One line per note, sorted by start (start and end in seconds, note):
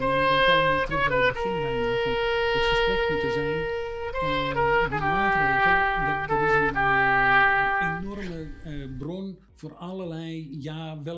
0.00 0.86 C5
0.90 1.10 C#5
1.10 1.31 B4
1.34 4.13 A#4
4.13 4.55 C5
4.55 4.87 A#4
4.91 5.00 G#4
5.00 6.28 G4
6.28 6.71 A4
6.74 8.04 G4